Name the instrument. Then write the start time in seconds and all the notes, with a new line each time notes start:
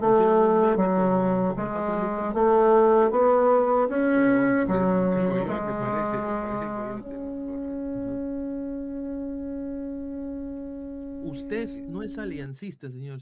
bassoon
0.00 A3
0.76 F#3
1.56 G#3
2.34 A3
3.10 B3
3.88 C#4
4.67 F#3
5.47 G#3
7.00 C#4